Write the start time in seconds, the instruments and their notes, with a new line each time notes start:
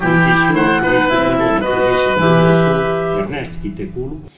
0.00 double bass E3, clarinet E4 G5, oboe G4
0.53 double bass A3, oboe C5, clarinet F#5
0.82 double bass B3, clarinet D#4, oboe B4
1.09 double bass C4, clarinet E4 E5
1.38 oboe A4
1.60 double bass B3, clarinet F#4 D#5, oboe B4
2.17 double bass E3, clarinet G4 E5